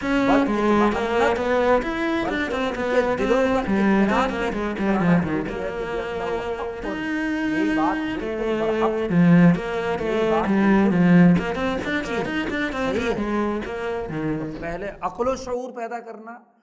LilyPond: \new Staff \with { instrumentName = "cello" } { \time 4/4 \tempo 4 = 132 cis'4 gis4 ais4 b4 | e'4 d'8 c'8 b4 c'4 | g4 c'8 ais8 gis8 g8 f8 dis8 | ais2. dis'4~ |
dis'2 a2 | f4 ais4 a4 g4 | f4 ais8 c'8 d'8 ais8 dis'8 d'8 | c'8 ais8 gis4 ais4 dis4 | }